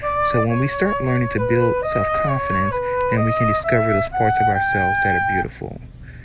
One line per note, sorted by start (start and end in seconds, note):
0.01 0.47 D5
0.48 1.37 C#5
1.37 1.82 B4
1.82 2.28 D#5
2.28 2.71 C#5
2.71 3.16 B4
3.16 3.61 D#5
3.63 4.08 E5
4.11 4.53 F#5
4.53 5.44 G5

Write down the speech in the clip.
So when we start learning to build self confidence, then we can discover those parts of ourselves that are beautiful.